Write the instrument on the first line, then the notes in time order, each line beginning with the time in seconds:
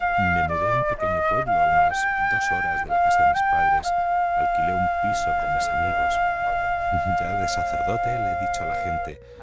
flute
0.00 F5
0.48 D5
0.97 D#5
1.46 F5
1.90 G5
2.88 F5
3.33 G5
3.83 F5